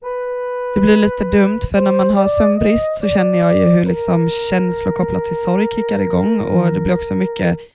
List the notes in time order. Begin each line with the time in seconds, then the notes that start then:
0.02 B4
1.74 C5
2.15 D5
2.56 D#5
3.01 D5
3.85 A#4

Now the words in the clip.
det blir lite dumt, för när man har sömnbrist så känner jag ju hur liksom känslor kopplat till sorg kickar igång och Mm. det blir också mycket